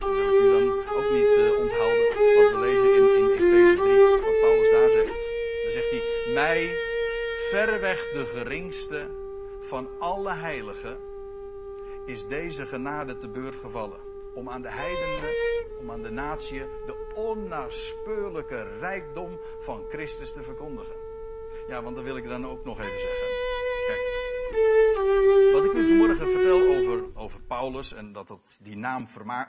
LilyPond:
\new Staff \with { instrumentName = "viola" } { \time 4/4 \tempo 4 = 71 g'4 gis'4 ais'8 gis'8 g'4 | f'8 g'8 a'4 ais'2~ | ais'2 g'2~ | g'1~ |
g'4. c''8 ais'8 a'4.~ | a'1~ | a'2. b'4~ | b'4 a'8 g'4 e'8 fis'4 | }